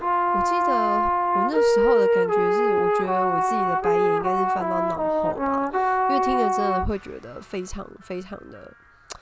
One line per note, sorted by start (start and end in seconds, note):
0.00 1.52 F4
1.52 2.28 A#4
2.28 3.05 G#4
3.07 3.83 F#4
3.83 4.21 G#4
4.23 4.59 F#4
4.59 4.97 E4
4.97 5.35 D#4
5.36 5.73 C#4
5.73 6.88 F#4